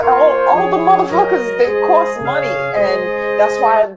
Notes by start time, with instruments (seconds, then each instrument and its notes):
0.00 tuba A#3, trombone F4, horn A#4, trumpet C#5
0.26 horn C5
0.53 tuba F3, trombone G#4, horn C#5
1.10 tuba F#3, trombone A#4, trumpet D#5
1.63 tuba G#3, trombone G#4, horn C5
2.20 tuba C#3, horn C#5, trumpet F5
2.74 tuba G#3, horn C5, trumpet D#5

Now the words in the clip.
all all the motherfuckers, they cost money, and that's why